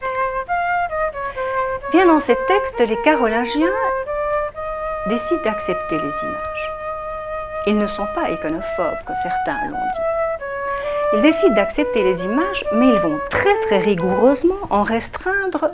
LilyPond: \new Staff \with { instrumentName = "flute" } { \time 4/4 \tempo 4 = 133 c''4 f''4 dis''8 cis''8 c''4 | cis''4 c''4 ais'2 | c''4 d''4 dis''2~ | dis''1~ |
dis''2. e''4 | fis''4 gis''8 fis''8 e''4 cis''4 | d''4 e''4 b'4 cis''4 | d''4 cis''8 b'8 a'4 b'4 | }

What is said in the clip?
textes? Bien dans ces textes, les Carolingiens décident d'accepter les images. Ils ne sont pas iconophobes, que certains l'ont dit. Ils décident d'accepter les images, mais ils vont très très rigoureusement en restreindre